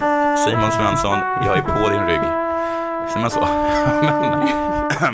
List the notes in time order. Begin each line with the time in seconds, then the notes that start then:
0.00 D4
0.52 E4
1.11 F#4
1.65 E4
3.30 D4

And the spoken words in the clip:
Simon Svensson, jag är på din rygg. Säger man så? Men,